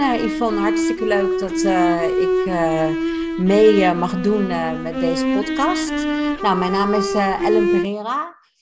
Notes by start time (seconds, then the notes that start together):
0.00 D#4
0.50 E4
0.97 F#4
1.50 E4
1.98 F#4
2.47 E4
3.46 D#4
3.93 B3
4.92 C4
5.41 D#4
5.87 D4
6.38 G4
7.39 F4